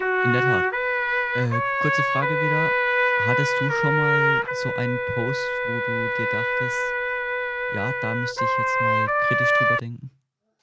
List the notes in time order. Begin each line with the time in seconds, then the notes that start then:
0.00 F#4
0.72 B4
1.51 C#5
2.21 B4
3.69 A#4
4.46 B4
8.37 C5
9.07 D5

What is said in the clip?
in der Tat. Äh, kurze Frage wieder. Hattest du schon mal so einen Post, wo du dir dachtest, ja, da müsste ich jetzt mal kritisch drüber denken?